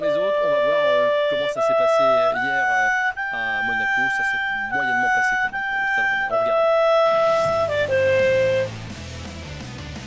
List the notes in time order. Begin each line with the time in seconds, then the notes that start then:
0.00 D5
1.55 E5
2.34 F#5
3.15 G5
4.70 F#5
5.52 G5
6.30 E5
7.68 D5
7.88 C5